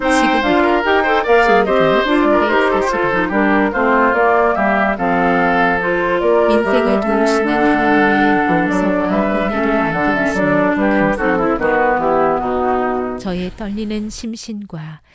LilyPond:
<<
  \new Staff \with { instrumentName = "flute" } { \time 4/4 \tempo 4 = 145 g''4 f''4 g''4 f''4 | dis''4 d''4 c''2 | ais'4 c''4 d''4 e''4 | f''2 c''4 d''4 |
e''2 fis''2~ | fis''4 d''4 e''2 | fis''8 e''8 d''4 b'4 a'4 | b'4 g'4 fis'2 | }
  \new Staff \with { instrumentName = "oboe" } { \time 4/4 c''4. ais'4 c''8 d''4 | c''4. ais'4 a'16 g'16 a'4 | g'4 f'2 g'4 | a'2. ais'4~ |
ais'4 a'2.~ | a'2 b'4 a'4~ | a'2 g'4 fis'8 e'8 | fis'4 e'4 dis'2 | }
  \new Staff \with { instrumentName = "clarinet" } { \time 4/4 dis'4 f'4 g'8 a'8 ais'8 gis'8 | g'4 f'4 g'4 f'8 dis'8 | d'4 c'4 ais2 | c'2 f'2 |
g'4 cis'4 d'2~ | d'2. cis'4 | d'8 cis'8 d'2 dis'8 e'8 | b1 | }
  \new Staff \with { instrumentName = "bassoon" } { \time 4/4 c'4 d'4 dis'4 ais4 | c'4 d'4 dis'4 f'8 f8 | g4 a4 ais4 g4 | f2. ais4 |
g16 a16 g8 a4 d2~ | d8 e8 fis4 g4 a4 | d4 fis4 g4 c'4 | dis4 e4 b,2 | }
>>